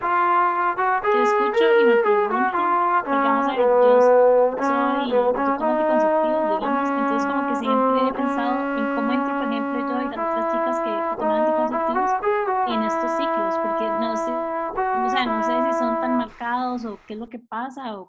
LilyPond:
\new Staff \with { instrumentName = "trombone" } { \time 4/4 \tempo 4 = 118 f'4. fis'8 gis'4 ais'4 | gis'8 fis'8 f'4 cis'4 b4~ | b4 cis'4 b8 cis'8 dis'4~ | dis'4 cis'2 c'4 |
cis'1 | e'2 dis'4 e'8 fis'8 | gis'8 fis'8 e'2.~ | e'4 fis'4 e'2 | }